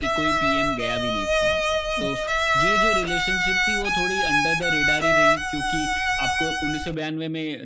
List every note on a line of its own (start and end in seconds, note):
0.02 0.79 E5
0.79 2.27 D#5
2.27 3.04 E5
3.07 3.84 F#5
3.84 4.61 G#5
4.62 5.00 F#5
5.01 5.37 E5
5.37 6.90 F#5